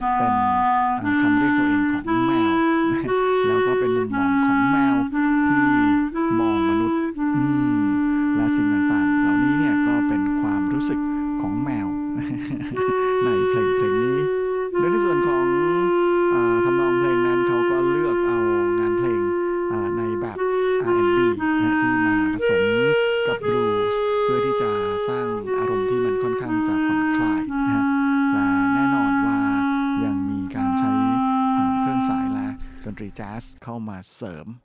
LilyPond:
\new Staff \with { instrumentName = "clarinet" } { \time 4/4 \tempo 4 = 59 b4 d'4 e'4 fis'4 | cis'4 d'4 e'4 d'4~ | d'1~ | d'8 fis'2 f'4.~ |
f'1 | fis'8 f'8 dis'4 ais'4 gis'4~ | gis'4 fis'4 dis'4 cis'4~ | cis'2 c'2 | }